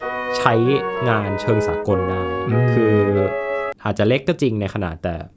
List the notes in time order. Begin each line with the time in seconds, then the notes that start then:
0.00 B3 F#4 B4 D#5
0.61 F#3 A#4 C#5
0.94 E4
1.21 G#3 D#4 G#4 B4
1.87 A#3 C#4 F#4 C#5
2.49 B3 G#4 D#5
2.82 B4
3.11 C#4 C#5 E5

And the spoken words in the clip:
ใช้งานเชิงสากลได้คืออาจจะเล็กก็จริงในขนาดแต่